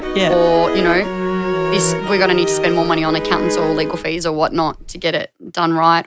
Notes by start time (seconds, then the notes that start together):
0.00 B3 D#4 F#4 D#5
0.52 E4 G#4
1.00 F#3 F#4 A#4 C#5
1.52 E3
2.02 D#3 G4 D#5
3.02 G#3 D#4 G#4 B4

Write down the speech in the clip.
Yeah. Or, you know, this we're gonna need to spend more money on accountants or legal fees or whatnot to get it done right.